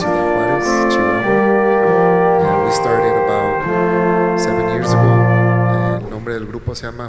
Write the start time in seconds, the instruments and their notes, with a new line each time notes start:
0.00 double bass A#3, trombone D4, flute F4, trumpet D5
0.63 double bass A3, trombone C4
1.21 double bass G3, trombone A#3, flute G4
1.85 double bass F3
2.42 double bass D#3, trumpet C5
3.63 double bass F3, trombone A3, flute F4
4.81 double bass A#2, trombone F3, trumpet D5